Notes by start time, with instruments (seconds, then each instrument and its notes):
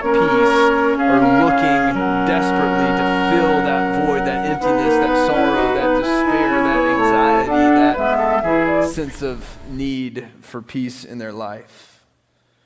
0.00 bassoon A#3, clarinet C#4, oboe A#4, flute C#5
0.96 bassoon C#4, oboe G#4, flute F5
1.21 oboe A#4
1.45 bassoon C#3, oboe G#4
1.93 bassoon F#3, oboe A#4, flute F#5
4.59 bassoon B3, clarinet D#4, oboe B4
4.82 bassoon A#3
5.05 bassoon B3
5.30 bassoon C#4, clarinet E4
5.52 bassoon D#4, clarinet F#4
5.78 bassoon B3, clarinet D#4
6.00 bassoon E4, clarinet E4, flute G#5
6.25 bassoon D#4
6.50 bassoon C#4, oboe C#5
6.71 bassoon B3
6.96 bassoon A3, flute A5
7.45 clarinet D4, bassoon D4, oboe A4, flute F#5
7.92 bassoon G#3, clarinet B3, oboe B4, flute E5
8.18 oboe A4
8.42 bassoon E3, clarinet E4, oboe G#4
8.66 flute D5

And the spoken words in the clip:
peace are looking desperately to fill that void, that emptiness, that sorrow, that despair, that anxiety, that sense of need for peace in their life.